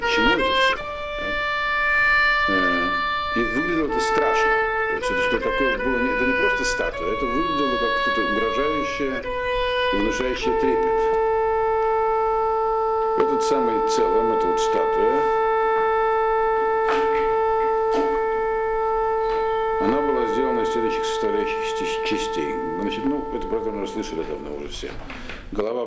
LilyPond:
\new Staff \with { instrumentName = "oboe" } { \time 4/4 \tempo 4 = 78 ais'8 c''8 d''2.~ | d''4 a'4. b'8 c''8 b'8~ | b'4 cis''2. | b'4. a'2~ a'8~ |
a'1~ | a'1~ | a'1~ | a'1 | }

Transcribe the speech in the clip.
к чему это все? Так? Э, и выглядело это страшно. То есть это что такое было, это не просто статуя, это выглядело как что-то угрожающее и внушающее трепет. Этот самый целым, это вот статуя, Она была сделана из следующих составляющих частей. Значит, ну, это про это мы слышали давно уже все. Голова